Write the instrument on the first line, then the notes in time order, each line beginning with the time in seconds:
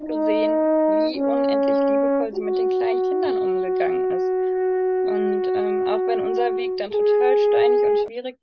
horn
0.00 D#4
1.12 C#4
2.32 F#4
6.90 G#4